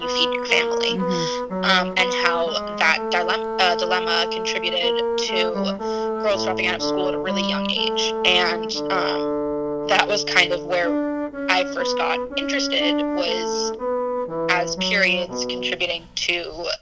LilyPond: \new Staff \with { instrumentName = "bassoon" } { \time 4/4 \tempo 4 = 122 b4 ais4 b4 fis4 | b4 gis4 a2~ | a4.~ a16 ais4 a8 g8 a16~ | a8. a,4 d4 g4 a16~ |
a4.~ a16 d2~ d16~ | d2 d'4 cis'4 | b4 cis'4 d'4 a4 | b4 e4 fis4 b,4 | }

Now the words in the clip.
You feed your family. Mm-hmm. Um, and how that dilemma, uh, dilemma contributed to girls dropping out of school at a really young age. And um, that was kind of where I first got interested was as periods contributing to